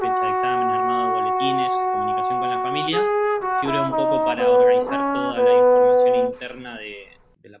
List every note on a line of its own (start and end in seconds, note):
0.00 2.92 F#4
2.92 3.41 G#4
3.41 3.65 F#4
3.67 3.90 E4
3.90 4.37 D#4
4.37 4.85 B3
4.88 5.35 C#4
5.35 6.32 B3